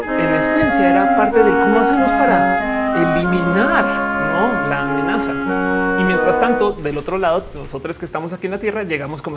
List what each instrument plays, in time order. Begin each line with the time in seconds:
0.00 clarinet D#4, oboe G#4, flute D#5
0.07 bassoon C4
0.65 bassoon C#4, flute F5
0.71 clarinet C#4
1.00 clarinet C4
1.30 bassoon A#3, clarinet C#4, oboe F#4, flute F#5
1.95 bassoon G#3, oboe G#4, flute F5
2.26 bassoon F#3
2.58 bassoon G#3, clarinet C4, flute D#5
2.91 oboe F#4
3.22 bassoon C#3, clarinet G#3, oboe F4, flute C#5
4.81 clarinet C#4, flute G#4
5.45 bassoon F#3, oboe F#4, flute A#4
6.10 bassoon D#3, clarinet B3, flute B4